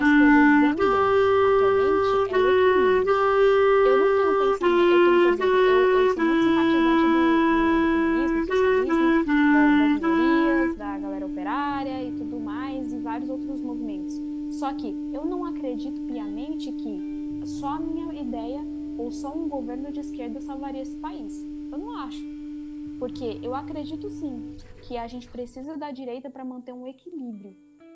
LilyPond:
\new Staff \with { instrumentName = "clarinet" } { \time 4/4 \tempo 4 = 78 d'4 g'2 fis'4 | g'2 f'4 fis'4 | e'2. fis'8 e'8 | d'4 e'4 d'2~ |
d'1~ | d'1~ | d'1~ | d'1 | }